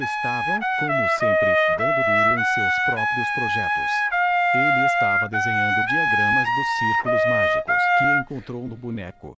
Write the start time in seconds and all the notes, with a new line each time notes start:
0.00 G#5
0.61 F#5
0.88 E5
1.19 D#5
1.78 E5
2.37 F#5
2.96 G#5
4.10 F5
5.32 F#5
5.87 G#5
6.45 A#5
7.05 D#5
7.67 F5